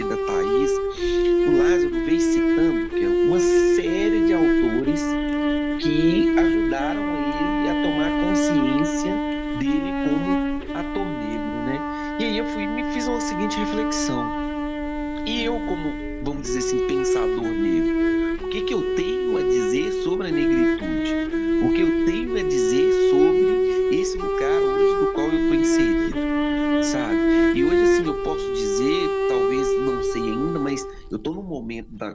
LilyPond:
\new Staff \with { instrumentName = "viola" } { \time 4/4 \tempo 4 = 62 g'4 f'4 e'4 f'4 | e'4 d'4 e'4 d'4~ | d'2 cis'4 d'4~ | d'1~ |
d'4 fis'4 e'4 fis'4~ | fis'4 e'8 dis'8 e'4 fis'4~ | fis'4 g'4 e'4 d'4 | e'8 f'8 g'2. | }